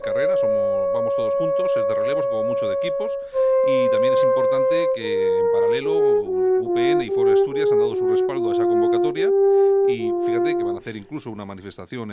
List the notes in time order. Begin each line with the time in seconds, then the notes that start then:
0.00 C#5
3.32 C5
5.00 A#4
5.81 G#4
6.25 F#4
6.64 F4
7.06 G4
7.49 G#4
7.89 F#4
8.31 F4
9.14 G4
9.98 F4